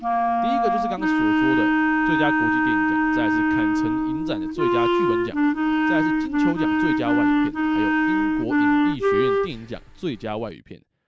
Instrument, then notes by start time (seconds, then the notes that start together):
clarinet
0.00 A#3
0.97 D#4
4.55 F4
5.32 D4
5.53 D#4
6.29 D4
6.53 D#4
7.01 D4
7.51 D#4
8.46 D4
8.99 G4